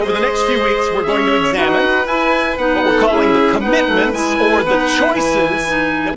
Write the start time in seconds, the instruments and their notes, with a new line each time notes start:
0.00 bassoon G#3, clarinet G#4, violin C5, oboe D#5
1.03 bassoon C#4, violin C#5, oboe E5
1.52 bassoon D#4, clarinet F#4, violin B4, oboe F#5
2.05 bassoon E4, clarinet E4, oboe G#5
2.57 bassoon B3, clarinet D#4, oboe F#5
2.84 violin A4
3.07 bassoon C#4, clarinet E4, violin G#4, oboe E5
3.59 bassoon B3, clarinet D#4, violin B4, oboe F#5
3.87 bassoon A3
4.12 bassoon G#3, clarinet E4, oboe G#5
4.38 bassoon A3
4.63 bassoon B3, clarinet D#4, oboe F#5
5.13 bassoon E3, clarinet E4, oboe G#5
5.67 clarinet D#4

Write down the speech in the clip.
over the next few weeks, we're going to examine what we're calling the commitments or the choices that